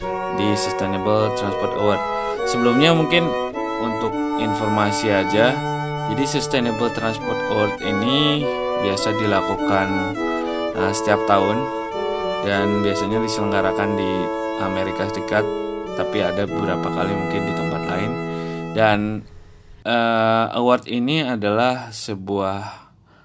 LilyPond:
<<
  \new Staff \with { instrumentName = "violin" } { \time 4/4 \tempo 4 = 102 cis''2 dis''4 e''4 | fis''4 dis''4 e''4 fis''4~ | fis''2.~ fis''16 a''8.~ | a''16 g''4 fis''8 e''8 d''4 e''8.~ |
e''16 fis''4 e''8 d''8 cis''4.~ cis''16~ | cis''16 d''4 e''4 cis''4.~ cis''16~ | cis''2. d''4 | e''1 | }
  \new Staff \with { instrumentName = "saxophone" } { \time 4/4 ais'2 b'2 | cis''4 b'4 a'2~ | a'1~ | a'16 b'4 cis''4 b'4. a'16~ |
a'4~ a'16 gis'4 a'4.~ a'16~ | a'4~ a'16 b'4 a'4.~ a'16~ | a'1 | gis'1 | }
  \new Staff \with { instrumentName = "saxophone" } { \time 4/4 fis'2. gis'4 | fis'2 e'4 d'4~ | d'1~ | d'4~ d'16 cis'4 fis'4 e'8.~ |
e'16 d'8 cis'8 b4 e'4.~ e'16~ | e'16 fis'4 e'2~ e'8.~ | e'2. fis'4 | b1 | }
  \new Staff \with { instrumentName = "tuba" } { \time 4/4 fis2 b8 ais8 gis4 | ais4 b4 cis'4 d'4~ | d'4 d2~ d16 cis'8.~ | cis'16 b4 ais4 b4 cis'8.~ |
cis'16 d'4 e'4 a4.~ a16~ | a16 gis8 fis8 gis4 a4.~ a16~ | a2 gis4 fis4 | e1 | }
>>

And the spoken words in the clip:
di Sustainable Transport Award. Sebelumnya mungkin untuk informasi aja, jadi Sustainable Transport Award ini biasa dilakukan uh, setiap tahun dan biasanya diselenggarakan di Amerika Serikat, tapi ada beberapa kali mungkin di tempat lain. Dan uh, award ini adalah sebuah